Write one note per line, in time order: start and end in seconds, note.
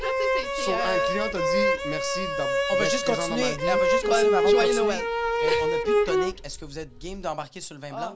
0.00 0.43 C5
0.43 1.33 C#5
1.36 1.77 C5
1.77 3.58 C#5
3.59 4.02 C5
4.02 4.93 G#4
4.96 5.84 A#4
5.84 6.07 G#4
6.08 6.31 F#4